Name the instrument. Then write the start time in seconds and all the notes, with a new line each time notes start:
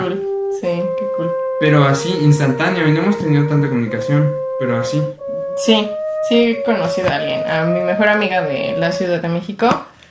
horn
0.00 G4
0.62 C5
1.88 A#4
3.86 C5
5.17 C#5
5.80 D#5
6.50 C#5
7.13 D#5
8.13 C#5